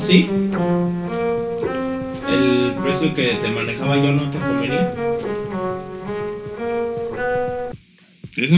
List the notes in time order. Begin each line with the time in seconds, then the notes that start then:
0.00 G#3
0.26 G3
0.56 F3
1.08 A#3
1.66 C4
2.22 C#4
2.76 F#3
3.31 G#3
3.83 C#3
4.39 C#4
4.68 B3
4.95 A#3
5.25 G#3
5.51 F#3
6.05 G#3
6.57 A#3
7.17 B3